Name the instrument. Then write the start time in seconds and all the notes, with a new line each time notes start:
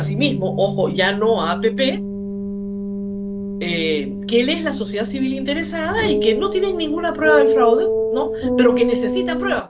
tuba
0.00 G3
6.01 G#3
7.21 A3
8.42 B3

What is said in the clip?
sí mismo, ojo, ya no a APP, eh, que él es la sociedad civil interesada y que no tienen ninguna prueba del fraude, ¿no? Pero que necesitan pruebas,